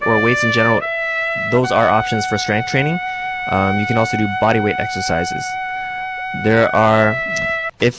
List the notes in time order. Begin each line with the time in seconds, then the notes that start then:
0.00 D5
0.80 E5
1.62 F#5
6.92 E5